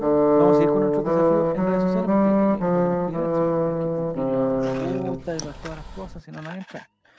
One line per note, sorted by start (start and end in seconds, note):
0.00 1.03 D3
1.03 1.55 E3
1.55 2.05 F#3
2.05 2.57 G3
2.59 3.11 F3
3.11 4.14 E3
4.14 5.17 C3